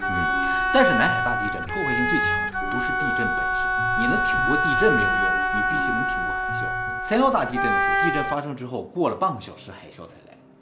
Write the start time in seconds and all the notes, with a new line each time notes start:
0.00 F#4
1.68 G#4
2.52 F#4
7.53 G4